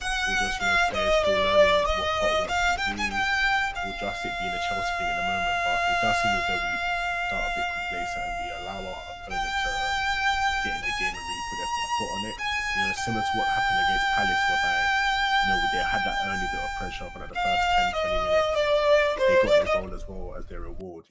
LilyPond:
\new Staff \with { instrumentName = "violin" } { \time 4/4 \tempo 4 = 97 fis''4 f''8 dis''8 d''4 dis''4 | f''8 g''16 gis''16 g''4 f''2~ | f''1~ | f''2. g''4~ |
g''4. gis''8 ais''2 | gis''4 g''2.~ | g''1 | f''4 dis''4 d''4 c''8 d''16 dis''16 | }